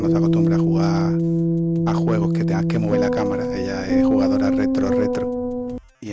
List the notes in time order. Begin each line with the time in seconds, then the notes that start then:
0.00 E3
2.89 B3
3.88 C4
4.84 B3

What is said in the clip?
no se acostumbra a jugar a juegos que tengas que mover la cámara. Ella es jugadora retro, retro. Y